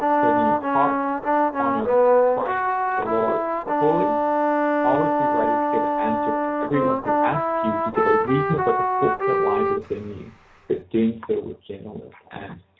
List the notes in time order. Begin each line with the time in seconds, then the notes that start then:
0.00 D4
0.61 C#4
1.23 D4
1.53 C#4
1.84 B3
2.45 F#4
3.05 E4
3.68 D4
6.71 C4
7.04 D4
7.31 E4
7.95 A4
8.27 G4
8.57 F#4
9.19 G4